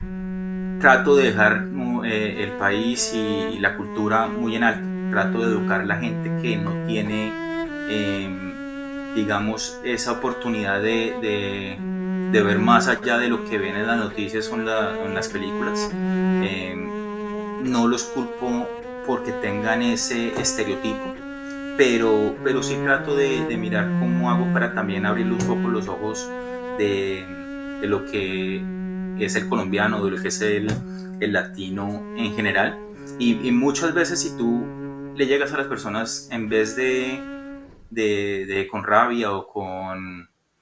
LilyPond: \new Staff \with { instrumentName = "cello" } { \time 4/4 \tempo 4 = 51 fis2 b8 a8 gis4 | fis4 e4 e'8 d'8 cis'4 | b2 fis4 gis4 | a4 gis8 fis8 gis4 ais4 |
b4 c'4 cis'4 cis8 dis8 | f4 fis4 b4 cis'4 | fis2. gis4 | cis2. cis'4 | }